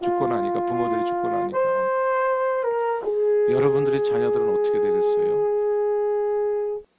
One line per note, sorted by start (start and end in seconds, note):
0.01 1.52 F4
1.52 2.63 C5
2.63 3.01 A#4
3.03 6.83 G#4